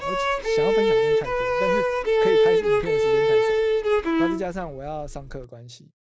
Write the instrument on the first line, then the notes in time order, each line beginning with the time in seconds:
violin
0.00 C#5
0.43 A4
1.24 B4
2.05 A4
2.63 G#4
2.85 A4
3.83 G#4
4.05 E4